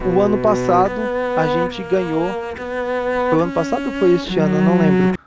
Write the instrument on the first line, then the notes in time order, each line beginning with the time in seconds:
cello
0.00 B2
0.86 B3
1.70 A#3
2.57 B3
3.39 C#4
4.28 F#3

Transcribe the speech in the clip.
o ano passado a gente ganhou foi o ano passado ou foi este ano? Eu não lembro.